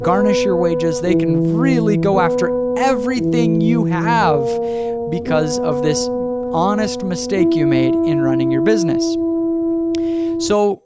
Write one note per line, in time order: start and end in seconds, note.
0.00 1.05 B3
1.05 2.10 E3
2.11 3.16 B3
3.16 4.19 E3
4.19 5.24 A#3
5.26 7.36 B3
7.36 10.52 E4